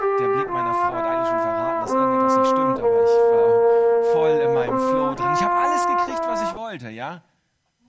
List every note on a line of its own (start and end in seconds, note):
0.00 0.47 G4
0.47 0.92 F4
0.92 1.86 E4
1.87 2.79 C4
2.79 4.67 A#3
4.68 5.15 C4
5.16 6.08 F4
6.08 6.55 E4